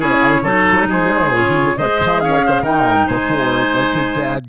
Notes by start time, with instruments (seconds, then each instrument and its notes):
0.00 bassoon C#4, clarinet E4, oboe G#4, flute C#5
0.43 bassoon F#3, clarinet D#4, oboe A4
0.88 bassoon G#3, oboe G#4, flute C5
1.31 bassoon C#3, clarinet F4, flute C#5
1.77 bassoon G#3, clarinet G#4, oboe C5, flute D#5
2.20 bassoon C#4, oboe C#5, flute F5
2.46 oboe C5
2.62 bassoon D#4, clarinet D#4, oboe A#4, flute G5
3.06 bassoon G#3, oboe C5, flute G#5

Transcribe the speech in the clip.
know, I was like, Freddie Noe, he was like calm like a bomb before like his dad